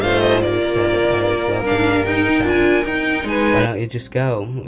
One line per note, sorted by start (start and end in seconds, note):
0.00 0.42 A3
0.00 1.64 F4
0.00 0.43 C5
0.00 0.20 F5
0.20 0.40 D#5
0.40 2.04 A#3
0.40 3.28 A#4
0.40 1.62 D5
1.64 2.05 D4
1.64 2.04 F5
2.04 2.43 D#4
2.04 2.45 G5
2.43 2.84 D4
2.43 2.84 F4
2.43 2.86 G#5
2.85 3.23 D#4
2.85 3.66 D#4
2.85 3.27 G5
3.23 3.64 G#3
3.23 3.66 B4
3.23 3.66 G#5